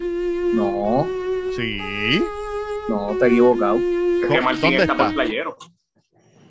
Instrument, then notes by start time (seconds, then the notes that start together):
viola
0.00 F4
0.84 F#4
1.79 G#4
3.08 F#4
3.53 F4
4.42 D#4